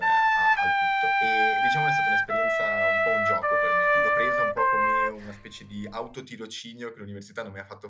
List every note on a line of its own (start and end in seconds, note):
0.00 0.56 A5
0.56 2.28 G5
2.28 3.42 E5
3.42 4.56 D5
4.57 5.14 C5